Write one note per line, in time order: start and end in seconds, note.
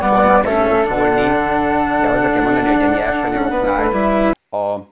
0.00 0.44 G3
0.00 0.43 B3
0.00 0.43 D5
0.00 0.42 F#5
0.44 0.85 A3
0.44 0.84 C#4
0.44 3.50 A4
0.44 0.86 E5
0.84 2.63 D3
0.84 3.91 D4
0.84 3.92 F#5
2.63 3.26 D4
3.33 3.49 C#4
3.49 3.71 B3
3.49 4.33 B4
3.75 3.92 A3
3.92 4.33 G3
3.92 4.33 E4
3.92 4.33 E5